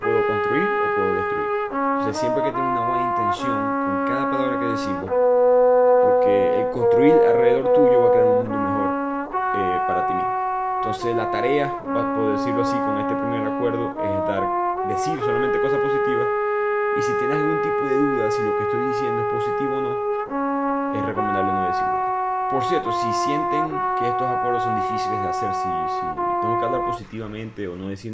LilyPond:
\new Staff \with { instrumentName = "trombone" } { \time 4/4 \tempo 4 = 71 gis'2 cis'8 dis'8 f'4 | cis'2 b2 | ais4 b4 cis'4 fis'4~ | fis'4 f'4 cis'2~ |
cis'8 dis'8 f'8 fis'8 gis'2~ | gis'1 | cis'4 fis'2 f'4 | fis'2. f'4 | }